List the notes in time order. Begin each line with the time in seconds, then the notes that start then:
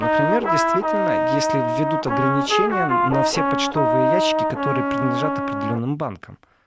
0.00 D#4
0.44 E4
0.82 D#4
2.08 C#4
2.49 G#4
2.70 F#4
2.90 F4
3.12 D#4
3.35 C#4
3.74 D#4
4.55 C#4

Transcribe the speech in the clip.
Например, действительно, если введут ограничения на все почтовые ящики, которые принадлежат определенным банкам.